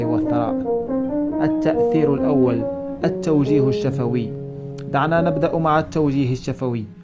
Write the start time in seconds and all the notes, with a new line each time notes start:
0.00 D#4
0.25 D4
0.45 C4
0.64 A#3
0.87 C4
1.09 D4
1.31 D#4
1.73 A#3
2.16 C4
2.58 C#4
3.01 F#3
3.44 G#3
3.86 C#3
5.17 C#4